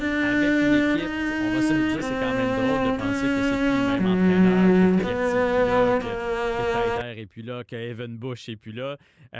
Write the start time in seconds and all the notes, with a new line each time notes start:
0.00 D4
0.98 D#4
2.00 C4
3.00 C#4
3.98 F#3
5.03 B3
6.00 A#3